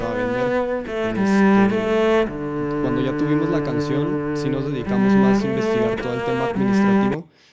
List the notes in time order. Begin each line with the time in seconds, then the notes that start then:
0.00 B3
0.86 A3
1.16 G3
1.70 A3
2.27 D3
4.86 G3
5.40 A3
6.01 A#3
6.55 G3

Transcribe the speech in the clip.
va a vender. Este, cuando ya tuvimos la canción, sí nos dedicamos más a investigar todo el tema administrativo.